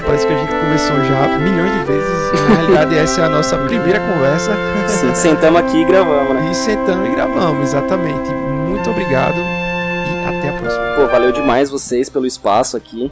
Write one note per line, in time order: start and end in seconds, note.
0.00 0.48 A3
0.00 0.46 C4
0.00 0.93 A4
0.00 1.85 E5
0.48 0.90 B3
0.48 0.94 D4
0.90 1.83 C4
0.90 1.39 E4
0.90 1.39 G4
1.39 1.85 F4
1.39 1.84 A4
1.84 2.76 G3
1.84 3.69 G4
1.84 2.77 B4
1.84 2.78 D5
2.76 3.68 C4
2.76 10.63 C5
2.76 3.70 E5
3.69 5.54 F3
3.69 5.54 A4
3.69 5.55 F5
5.54 8.76 C4
5.54 8.78 E4
5.54 8.75 G5
8.75 10.59 F3
8.75 11.53 F4
8.75 10.60 A5
10.59 11.52 A#3
10.59 11.53 D5
10.59 11.08 F5
11.08 11.31 G5
11.34 11.53 G#5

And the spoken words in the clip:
Parece que a gente conversou já milhões de vezes e na realidade essa é a nossa primeira primeira conversa. Sim, sentamos aqui e gravamos, né? E sentamos e gravamos, exatamente. Muito obrigado e até a próxima. Pô, valeu demais vocês pelo espaço aqui.